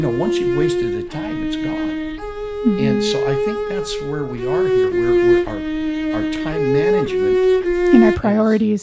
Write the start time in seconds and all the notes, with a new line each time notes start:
0.00 F4
1.12 D#4
2.18 G#4
4.38 F#4
4.91 F4
5.45 D#4
6.51 G#4
7.07 F#4
7.63 F4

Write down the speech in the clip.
know, once you've wasted the time, it's gone. And so I think that's where we are here. We're, we're our our time management In our priorities,